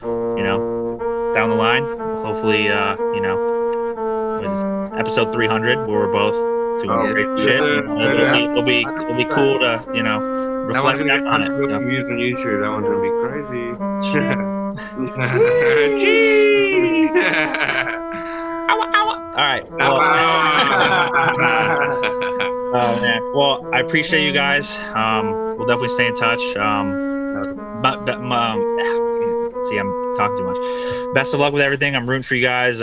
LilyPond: \new Staff \with { instrumentName = "bassoon" } { \time 4/4 \tempo 4 = 61 ais,4 ais4 a4 ais4 | a8 g8 a4 ais4 c'4 | d'4 dis'4 c'4 cis'4~ | cis'8 c'8 ais8 gis8 g4 gis4 |
cis'4 dis'4 e'2 | e4 b2. | e8 fis8 gis8 a8 b4 cis'4 | gis4 ais4 b2 | }